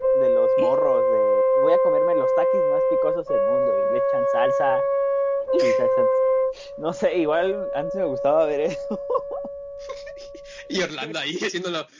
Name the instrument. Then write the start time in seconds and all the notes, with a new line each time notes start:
horn
0.00 C5
3.26 C#5
5.46 C5
6.56 C#5